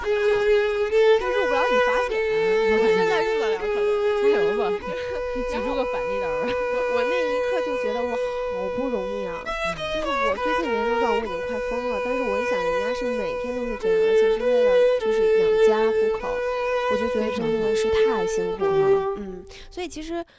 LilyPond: \new Staff \with { instrumentName = "violin" } { \time 4/4 \tempo 4 = 100 gis'4. a'8 b'4. a'8~ | a'2 gis'2 | b'1~ | b'2.~ b'8. e''16~ |
e''16 dis''8 cis''8 b'8 ais'4 b'4~ b'16~ | b'2. a'4 | b'4 a'2 b'4~ | b'4 a'2 g'4 | }